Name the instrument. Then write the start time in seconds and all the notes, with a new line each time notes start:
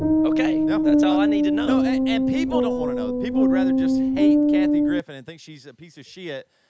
tuba
0.00 D#4
0.83 D4
1.66 C4
2.51 B3
3.33 C4
4.16 D4